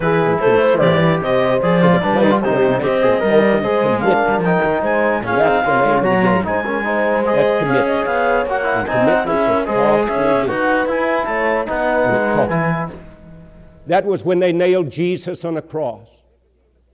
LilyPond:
<<
  \new Staff \with { instrumentName = "clarinet" } { \time 4/4 \tempo 4 = 149 b'4 c''4 d''4 dis''4 | d''2 c''4 dis''4~ | dis''2 f''4 g''4 | gis''4 f''2 ais''4 |
gis''2 dis''4 f''8 dis''8 | f''4 fis''4 gis''8 fis''8 e''4 | dis''4 e''4 fis''4 gis''4 | a''4 fis''2 gis''4 | }
  \new Staff \with { instrumentName = "horn" } { \time 4/4 gis'4 a'8 c''4 b'8 c''4~ | c''4 b'4 g'4 c''4 | dis''8 d''8 c''4 ais'2 | c''4 gis'4 cis''2 |
c''8 ais'8 c''2 cis''4~ | cis''2 dis''4 gis'8 ais'8 | c''4 cis''4 b'2 | cis''4 b'2. | }
  \new Staff \with { instrumentName = "trombone" } { \time 4/4 e'2 g'2 | gis'8 f'8 d'8 dis'16 f'16 dis'4 g'8 gis'8 | ais'4 gis'4 d'4 dis'4~ | dis'4 cis'8 dis'8 f'4 fis'8 f'8 |
dis'8 cis'8 dis'4 gis'2~ | gis'4 fis'8 e'8 dis'4 e'4 | gis'2 fis'4 e'4~ | e'4 dis'2 e'4 | }
  \new Staff \with { instrumentName = "cello" } { \time 4/4 e4 a4 e4 c4 | f4 g4 c4 c'4 | g4 gis4. g8 f8 dis8 | gis4 cis'8 c'8 ais8 gis8 fis4 |
gis2. cis'4 | b4 ais4 c'4 cis'4 | gis4 cis'4 dis'4 e'4 | a4 b4 gis4 e4 | }
>>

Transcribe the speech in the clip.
and concerned to the place where he makes an open commitment. And that's the name of the game. That's commitment. And commitments are costly business. And it cost him. That was when they nailed Jesus on a cross.